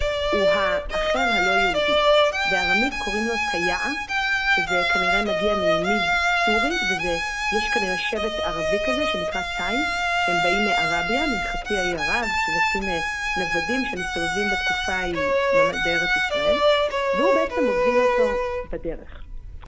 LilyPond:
\new Staff \with { instrumentName = "violin" } { \time 4/4 \tempo 4 = 103 d''4. dis''8 f''4 d''4 | g''4 gis''2 g''4 | f''4 dis''4 f''4. fis''8 | gis''2 dis''2 |
f''1 | fis''8 gis''8 a''4 gis''2 | fis''2 cis''4 fis''4 | d''4 cis''4 b'2 | }